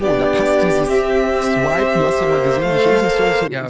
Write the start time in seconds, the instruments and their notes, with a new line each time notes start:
0.00 cello B3, viola D4, violin G4 D5
0.87 cello C4, viola C4, violin E5
1.74 viola G4, violin C5
2.17 cello A#3
2.61 cello A3, viola A4, violin F5
3.03 cello A#3